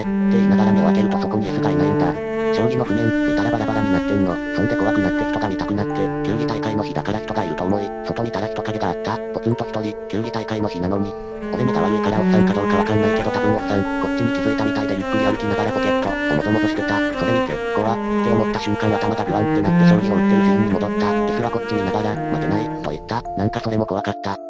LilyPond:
\new Staff \with { instrumentName = "cello" } { \time 4/4 \tempo 4 = 84 g2 d4 a4 | d'4 cis'4 d'2 | d2 a2~ | a1 |
gis4 fis8 gis8 a8 b8 cis'4~ | cis'4 c'8 ais8 c'8 d'8 dis'8 d'8 | c'8 ais8 gis4 ais4 dis8 f8 | g4 gis4 ais4 dis4 | }